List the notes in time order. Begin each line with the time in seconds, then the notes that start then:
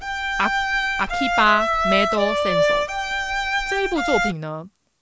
0.00 G5
1.09 F5
1.45 E5
2.17 D5
2.88 G5
3.96 F5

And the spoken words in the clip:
阿阿基巴梅多戦争。这一部作品呢，